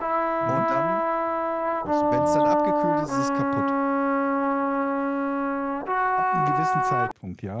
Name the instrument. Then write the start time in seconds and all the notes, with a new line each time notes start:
trombone
0.00 E4
1.85 D4
3.07 C#4
5.86 F#4